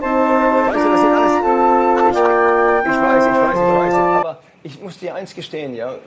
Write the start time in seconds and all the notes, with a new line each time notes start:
0.00 C4 D#4 C5 A5
0.72 D4 F4 D5 A#5
1.42 C4 A4 A5
2.12 A#3 D5 G5
2.83 C4 E4 C5
3.52 F3 F4 A5
3.91 D5